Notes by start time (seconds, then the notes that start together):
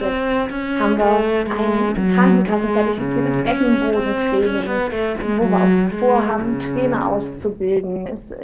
0.00 C4
0.49 C#4
1.00 A3
1.46 G#3
1.96 F#3
2.49 G#3
2.97 C#3
3.45 C#4
3.93 C4
4.45 C#4
4.66 B3
4.91 A3
5.21 G#3
5.41 F#3
5.90 G#3
6.41 C#3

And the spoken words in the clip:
jetzt haben wir ein Krankenkassenzertifiziertes Beckenbodentraining, wo wir auch vorhaben, Trainer auszubilden. Es